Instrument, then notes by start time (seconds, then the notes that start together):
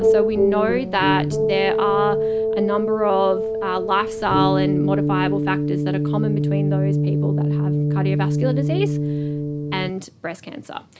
tuba
0.00 A3
0.35 G3
0.67 F#3
0.99 D3
1.29 A3
4.31 D3